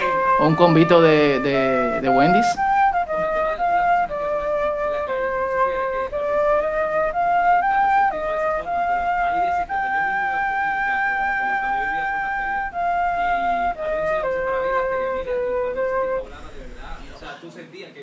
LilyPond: \new Staff \with { instrumentName = "flute" } { \time 4/4 \tempo 4 = 118 c''4 d''2 e''4 | f''4 g''8. f''16 dis''4 f''4 | d''2 c''2 | d''4 dis''4 f''4 g''4 |
dis''4 f''2 g''4~ | g''1~ | g''4 f''2 dis''4 | c''2 b'4 c''4 | }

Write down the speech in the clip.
O un convito de, de, de Wendy's. y las mira y cuando ese tipo hablaba de verdad, o sea, tú sentías que